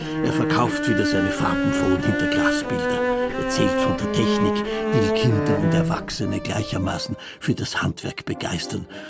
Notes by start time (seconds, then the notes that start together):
0.00 D#3
0.69 D4
1.35 C#4
2.00 D4
2.63 B3
3.32 C4
4.00 G#3
4.65 A3
5.30 D3
5.59 E3